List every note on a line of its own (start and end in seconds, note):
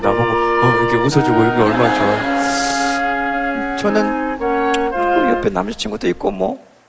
0.00 1.09 A#3
0.00 1.09 F4
0.00 1.10 D5
0.00 1.09 A#5
1.09 1.63 D#4
1.09 2.18 D#4
1.09 1.65 A#4
1.09 1.64 F#5
1.64 2.19 C4
1.64 4.38 G#4
1.64 2.21 G#5
2.18 3.82 C#4
2.18 2.75 C#4
2.18 3.54 F5
2.77 3.31 C#3
3.31 3.84 C#4
3.54 3.81 F#5
3.82 4.38 C4
3.82 4.37 D#4
3.82 4.38 G#5
4.37 4.92 A#3
4.37 4.92 C#4
4.37 4.90 C#5
4.37 4.90 F#5
4.90 5.50 G#3
4.90 5.47 F4
4.90 5.45 C5
4.90 5.45 F5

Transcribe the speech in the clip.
나보고, 어, 이렇게 웃어주고 이런 게 얼마나 좋아요. 저는, 그리고 옆에 남자친구도 있고, 뭐,